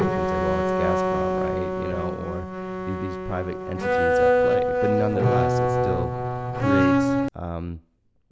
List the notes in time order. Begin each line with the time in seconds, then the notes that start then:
0.00 F#3
3.81 B3
5.21 B2
6.60 C#4